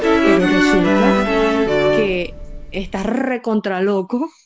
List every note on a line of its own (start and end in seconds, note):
0.00 0.40 C#4
0.00 0.41 E4
0.00 0.21 A4
0.00 0.39 E5
0.21 0.42 G4
0.39 0.81 D4
0.39 1.02 D4
0.39 0.83 F#4
0.39 0.80 F#5
0.83 1.25 G3
0.83 1.24 B4
0.83 1.67 E5
1.02 1.12 C#4
1.15 1.25 B3
1.24 1.65 A3
1.24 1.66 C#4
1.24 2.07 A4
1.65 2.07 D3
1.65 2.08 F#4
1.65 2.08 D5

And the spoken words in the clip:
pero resulta que está recontra loco.